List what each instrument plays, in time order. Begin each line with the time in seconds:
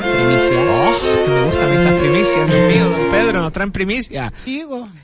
0.00 cello A3, viola F4, violin C5 F5
0.51 cello A#3, violin C#5
0.76 violin A#4
0.98 cello C4, viola F#4, violin A4 D#5
1.26 cello A#3, violin A#4
1.46 cello A3, viola F4, violin C5
1.54 violin F5
1.71 cello F3
1.98 cello A#3, violin C#5
2.24 violin A#4
2.47 cello F3, viola D#4, violin A4 C5
2.72 viola C#4, violin A#4
2.93 cello A#2, violin F4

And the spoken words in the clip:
Primicia. ¡Oh! Que me gustan a mí estas primicias, Dios mío, don Pedro, nos traen primicia. Digo.